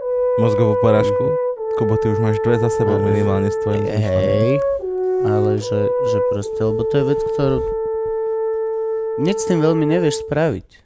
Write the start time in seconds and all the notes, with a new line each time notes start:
0.00 B4
1.56 A4
4.03 C#5
4.79 F#4
5.60 B4
6.41 A4